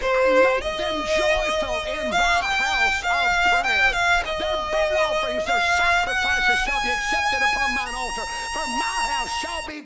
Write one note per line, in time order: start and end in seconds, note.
0.01 0.61 C5
0.61 2.12 D#5
2.12 2.41 F5
2.41 3.02 G5
3.02 3.63 F5
3.63 3.92 G5
3.92 4.23 F5
4.25 5.45 D#5
5.45 6.06 F5
6.06 6.66 F#5
6.66 7.85 G#5
7.85 9.67 A#5